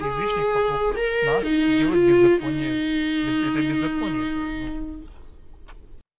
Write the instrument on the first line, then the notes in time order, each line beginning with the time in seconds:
viola
0.00 G#4
0.96 A#4
1.43 D#4
1.92 F4
2.39 D#4